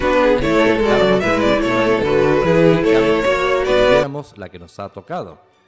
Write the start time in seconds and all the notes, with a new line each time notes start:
0.00 B3 D4 F#4 B4
0.22 G#4
0.40 A3 E4 A4 C#5
0.79 G#3 F#4 D5
1.01 F#3
1.19 G#3 E4 B4 E5
1.40 D5
1.61 A3 A4 C#5
2.01 D3 F#4 B4
2.43 E3 E4 G#4
2.83 A3 A4 C#5
3.22 A#3 F#4 C#5
3.64 B3 B4 D5